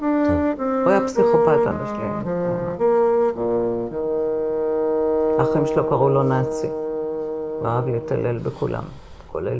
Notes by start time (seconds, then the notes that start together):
0.00 D4
0.57 C4
1.14 A#3
1.68 G#3
2.23 F3
2.77 A#3
3.34 A#2
3.89 D#3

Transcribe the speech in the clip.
טוב. הוא היה פסיכופת, אבא שלי. האחים שלו קראו לו נאצי. הוא אהב להתעלל בכולם, כולל